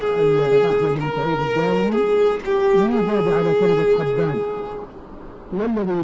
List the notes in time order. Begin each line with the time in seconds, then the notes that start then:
0.00 G#4
0.99 A#4
1.91 G#4
2.45 G4
2.91 G#4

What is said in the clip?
أحمد بن سعيد الدائمي ما زاد على كلمة حبان. والذي